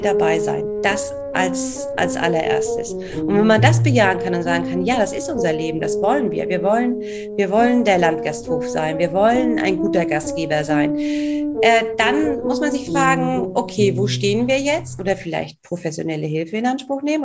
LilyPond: \new Staff \with { instrumentName = "tuba" } { \time 4/4 \tempo 4 = 135 gis2 cis'4 c'4 | cis'8 c'8 ais8 a8 ais8 fis8 dis8 f8 | ais,4 ais4 c'4 cis'4 | ais4 gis2.~ |
gis4 cis'4 ais4 b4 | cis'4 dis'4 e'4 cis'4 | d'2 a4 gis8 ais8 | b4 e4 fis4 b,4 | }